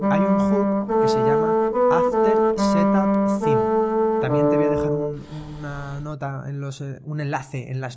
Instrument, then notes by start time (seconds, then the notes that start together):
bassoon
0.00 G3
0.87 A3
1.71 B3
2.10 A3
2.57 G3
3.40 A3
4.27 D3